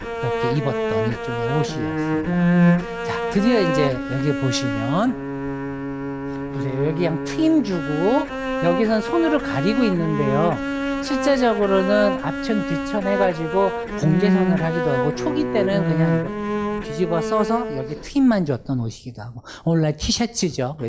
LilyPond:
\new Staff \with { instrumentName = "cello" } { \time 4/4 \tempo 4 = 107 ais4 a4 ais4 dis4 | f4 ais4 c'4 cis'4~ | cis'4 cis2.~ | cis4.~ cis16 cis'4 c'4 ais16~ |
ais8. cis'4 gis4 cis'4 c'16~ | c'16 ais8 c'4 cis'4. b8 ais16~ | ais8. gis16 fis4 b4 b,4 | e4 gis4 a2 | }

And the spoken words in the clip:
그렇게 입었던 일종의 옷이었습니다. 자, 드디어 이제 여기 보시면 보세요. 여기 그냥 트임 주고 여기선 손으로 가리고 있는데요. 실제적으로는 앞천 뒤천 해가지고 봉제선을 하기도 하고 초기 때는 그냥 이렇게 뒤집어 써서 여기 트임만 줬던 옷이기도 하고 오늘날 티셔츠죠.